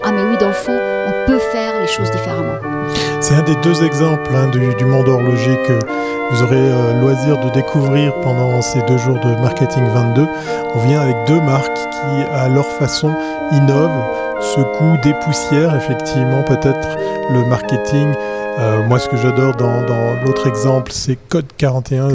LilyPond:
<<
  \new Staff \with { instrumentName = "trumpet" } { \time 4/4 \tempo 4 = 92 d''4 g''4 e''2 | d''1 | dis''4 f''4 g''2 | f''2 g''2 |
f''1 | g''2 f''2 | g''2 ais''4 gis''4~ | gis''4 f''4 dis''2 | }
  \new Staff \with { instrumentName = "horn" } { \time 4/4 b'8 cis''8 d''2 cis''4 | a'2. b'4 | c''4 ais'2 c''4~ | c''4 ais'2.~ |
ais'1~ | ais'4 c''2 ais'4~ | ais'2. c''4~ | c''4 gis'4 ais'4 gis'4 | }
  \new Staff \with { instrumentName = "trombone" } { \time 4/4 fis'4 b'4 a'4. g'8 | fis'2. g'4~ | g'4 f'4 dis'2~ | dis'4 d'4 dis'2 |
d'1 | dis'2. d'4 | dis'1~ | dis'4 cis'2 c'4 | }
  \new Staff \with { instrumentName = "tuba" } { \time 4/4 b4 g4 a4 a,4 | d2. g4 | c'4 d'4 dis'8 d'8 c'8 ais8 | gis8 f8 ais4 dis8 f8 g8 dis8 |
ais1 | dis'8 d'8 c'8 ais8 gis4 ais4 | dis2 g4 gis4~ | gis4 cis'4 g4 gis4 | }
>>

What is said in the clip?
ah mais oui, dans le fond, on peut faire les choses différemment. C'est un des deux exemples hein, du, monde horloger que vous aurez euh, loisir de découvrir pendant ces deux jours de Marketing 22. On vient avec deux marques qui, à leur façon, innovent, secouent, dépoussièrent effectivement peut-être le marketing. Euh, moi, ce que j'adore dans, dans l'autre exemple, c'est Code 41.